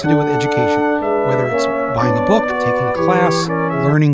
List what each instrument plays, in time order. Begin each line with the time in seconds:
0.00 trombone D4, tuba D4, horn A4, trumpet F#5
1.00 tuba G#3, horn B4, trumpet E5
1.48 tuba A#3, trombone C#4, horn C#5
1.97 tuba B3, trombone D4, trumpet D5
2.48 trombone F#4, horn B4
2.95 tuba E3, trombone G4, trumpet C#5
3.46 trombone C#4, horn A#4, trumpet D5
3.69 horn G#4, trumpet E5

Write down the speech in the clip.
to do with education, whether it's buying a book, taking a class, learning